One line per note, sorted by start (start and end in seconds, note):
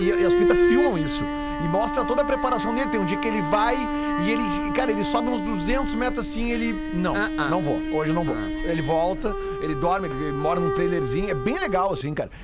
0.00 0.92 F4
0.93 6.47 D4
6.47 9.24 D#4
9.26 12.01 G4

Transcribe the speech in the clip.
E, e as pitas filmam isso. E mostra toda a preparação dele. Tem um dia que ele vai e ele, cara, ele sobe uns 200 metros assim, ele. Não, Ah, ah. não vou. Hoje eu não vou. Ah. Ele volta, ele dorme, ele mora num trailerzinho. É bem legal, assim, cara.